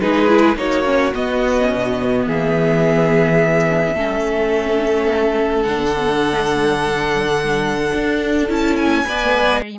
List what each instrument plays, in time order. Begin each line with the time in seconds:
0.00 cello G#3, viola D#4, violin G#4 B4
0.27 viola E4
0.56 cello A#3, viola D#4, violin F#4 C#5
0.84 viola C#4
1.13 viola B3, cello B3, violin D#5
1.71 cello B2
2.26 cello E3, violin G#4 E5
3.94 cello A3, viola C#4, violin A4
5.62 cello D3, violin F#5
5.68 viola D4
7.94 cello D4
8.48 cello C#4, viola E4, violin A5
8.76 violin G#5
9.04 cello B3, viola B4, violin D5